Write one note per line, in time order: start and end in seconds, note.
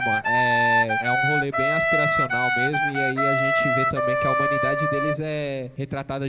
0.00 0.21 G5
0.24 0.86 A5
0.88 1.03 G5
1.03 1.45 F#5
1.52 2.29 E5
2.29 2.70 F#5
2.72 2.93 G5
2.94 3.15 F#5
3.16 3.95 E5
3.95 5.20 D5